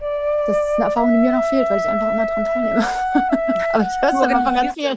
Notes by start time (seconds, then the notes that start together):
0.00 D5
0.95 E5
2.81 F#5
3.29 E5
3.78 F#5